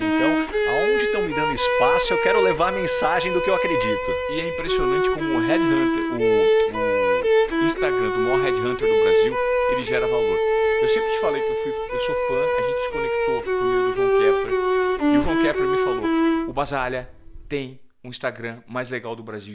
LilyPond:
\new Staff \with { instrumentName = "violin" } { \time 4/4 \tempo 4 = 116 dis'4 gis'4. ais'8 b'4 | ais'4 b'2.~ | b'4 fis'4 e'2 | a'4 b'4 a'8 e'8 fis'4~ |
fis'4 a'4 b'4 a'4~ | a'2. b'4~ | b'4 ais'4 fis'4 g'4 | fis'4 d'8 e'8 fis'4 e'4 | }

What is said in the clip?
Então, aonde estão me dando espaço, eu quero levar a mensagem do que eu acredito. E é impressionante como o Headhunter, o, o Instagram do maior Headhunter do Brasil, ele gera valor. Eu sempre te falei que eu, fui, eu sou fã, a gente se conectou por meio do João Kepler. E o João Kepler me falou: o Basalha tem um Instagram mais legal do Brasil.